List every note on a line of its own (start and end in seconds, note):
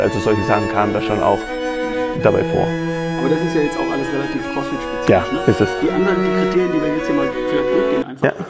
0.00 1.46 A3
0.00 1.46 E4
0.00 1.48 C#5
0.00 0.73 A5
0.74 2.19 F#5
1.46 2.18 B3
1.46 2.19 D#4
1.46 4.39 B4
2.18 3.64 E3
2.18 5.11 E4
2.18 5.12 G#5
3.65 4.01 E4
4.02 4.39 D#4
4.39 4.74 C#4
4.39 5.84 C#5
4.74 5.11 B3
5.11 5.88 A#3
5.11 6.94 F#4
5.11 5.87 F#5
5.84 6.57 F#3
5.84 6.57 A#4
5.84 6.56 E5
6.56 7.67 B3
6.56 7.31 B4
6.56 6.93 D#5
6.96 7.30 E4
6.96 7.32 C#5
7.30 7.67 D#4
7.30 8.02 F#4
7.30 8.02 B4
7.68 8.02 A3
7.68 8.02 C#4